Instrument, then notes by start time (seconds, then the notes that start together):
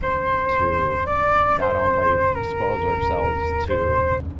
flute
0.01 C5
1.06 D5
1.60 C5
2.34 A#4
3.68 C5